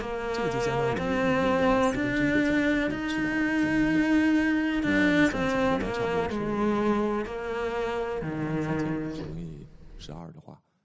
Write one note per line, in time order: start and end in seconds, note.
0.00 0.97 A#3
0.97 1.94 C4
1.94 2.90 D4
2.90 4.83 D#4
4.83 5.31 D4
5.31 5.80 C4
5.81 6.29 A#3
6.29 7.25 G#3
7.25 8.21 A#3
8.21 9.18 D#3